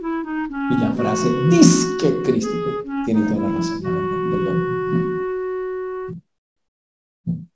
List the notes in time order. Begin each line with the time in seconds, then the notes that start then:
0.00 E4
0.23 D#4
0.48 C#4
0.95 F#4
2.40 G#4
2.83 C#4
3.11 D#4
3.34 E4
3.80 F#4